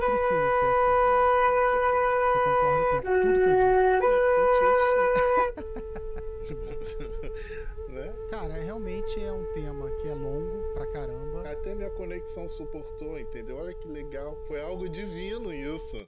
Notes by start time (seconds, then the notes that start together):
0.00 B4
3.03 F#4
4.00 B4
5.50 A4